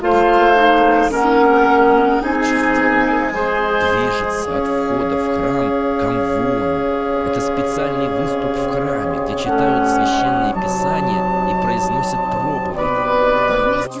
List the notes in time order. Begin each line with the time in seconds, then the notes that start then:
0.00 A3 F4 C5 F5
0.55 D#4
1.10 A#3 C#4 A#4 F#5
2.20 C4 D#4 G#4 G#5
3.34 G#3 G#4 C5
4.43 C#4 C#5 F5
9.42 A3 C#4 F#5
9.99 G#3
10.53 F#3 F#4 A5
12.75 B3 B4 D5